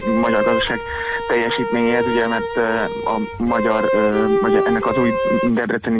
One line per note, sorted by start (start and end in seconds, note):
0.00 0.64 C5
0.64 3.40 A#4
3.47 4.12 C5
4.12 4.81 G4
4.81 5.50 C5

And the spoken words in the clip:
magyar gazdaság teljesítményéhez, ugye, mert a magyar, vagy ennek az új Debreceni